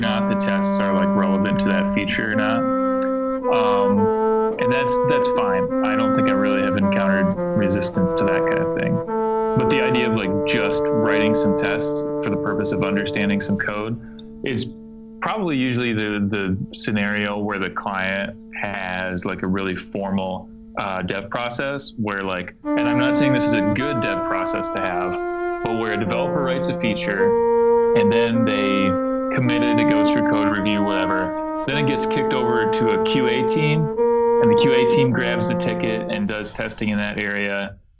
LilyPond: \new Staff \with { instrumentName = "bassoon" } { \time 4/4 \tempo 4 = 53 g2 c'4 b8 a8 | b4 c'4 g8 f8 e4 | a4 d2. | a1~ |
a1 | d'4 e'4 f'4 f4 | ais4 c'4 d'4 dis'4 | a2 ais4 f4 | }